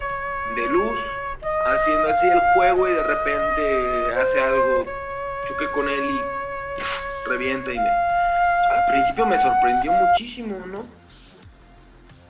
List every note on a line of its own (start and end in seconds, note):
0.00 1.36 C#5
1.42 2.06 D#5
2.06 2.75 F5
2.75 4.13 D#5
4.14 4.83 C5
4.85 7.74 C#5
7.74 9.12 F5
9.14 9.83 F#5
9.86 10.17 F5